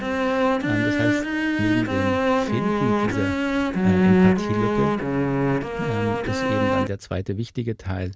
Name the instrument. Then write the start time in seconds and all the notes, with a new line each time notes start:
cello
0.00 C4
0.61 D4
1.23 D#4
1.86 C4
2.47 G#3
3.11 C#4
3.74 F#3
4.36 G#3
5.01 C#3
5.62 A#3
6.27 C4